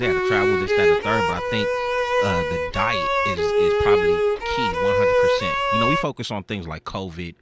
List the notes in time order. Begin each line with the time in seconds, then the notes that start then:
0.01 F#4
0.67 G#4
1.01 A#4
1.36 B4
2.73 C#5
3.36 G#4
4.40 A#4
4.73 B4
5.39 C#5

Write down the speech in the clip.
They had to travel, this, that, and the third. But I think uh, the diet is is probably key 100%. You know, we focus on things like COVID,